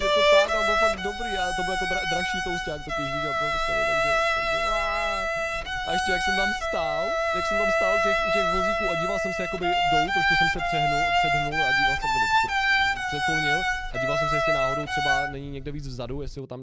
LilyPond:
\new Staff \with { instrumentName = "violin" } { \time 4/4 \tempo 4 = 125 d''4 e''4 fis''2~ | fis''2 e''2~ | e''2.~ e''8. fis''16~ | fis''4.~ fis''16 e''2~ e''16~ |
e''1 | f''4 g''4 f''2 | g''4 a''4 g''4 fis''4~ | fis''4 e''2 fis''4 | }